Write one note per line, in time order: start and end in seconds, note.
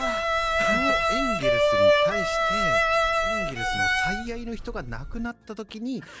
0.00 1.41 E5
1.42 2.10 D5
2.10 3.52 E5
3.55 4.26 F#5